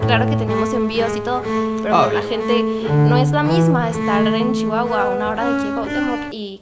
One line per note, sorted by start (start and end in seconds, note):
0.00 0.47 A2
0.47 0.95 A3
0.96 1.43 G#3
1.44 1.91 A3
1.92 2.39 G#3
2.39 2.87 A3
2.87 3.45 D3
3.45 3.93 E3
3.94 4.89 A3
4.89 5.36 B3
5.36 5.84 C#4
5.86 6.32 D4